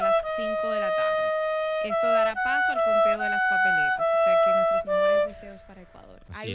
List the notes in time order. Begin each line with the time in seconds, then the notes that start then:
0.00 E5
0.22 D#5
1.89 E5
2.35 F#5
2.74 E5
3.18 F#5
3.98 E5
4.86 D5